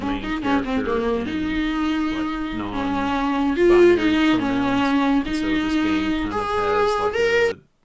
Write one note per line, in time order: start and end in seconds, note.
0.00 0.21 C#4
0.23 0.42 D#4
0.42 0.63 C#4
0.64 0.84 C4
0.86 1.25 A#3
1.25 2.72 D#4
2.72 3.56 C#4
3.56 3.97 F4
3.97 4.39 D#4
4.39 5.23 C#4
5.25 6.30 D#4
6.31 7.13 G#4
7.13 7.52 A#4